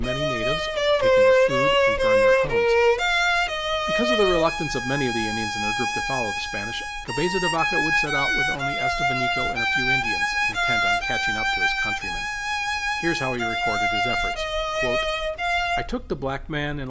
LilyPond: \new Staff \with { instrumentName = "violin" } { \time 4/4 \tempo 4 = 121 dis''4. d''8 c''4 cis''4 | c''4 ais'4 f''4 dis''4~ | dis''4 gis''2.~ | gis''2~ gis''16 ais''4 gis''8.~ |
gis''16 fis''4 f''2 g''8.~ | g''16 gis''4 f''4 g''4.~ g''16~ | g''16 gis''2~ gis''8. f''4~ | f''4 dis''2 f''4 | }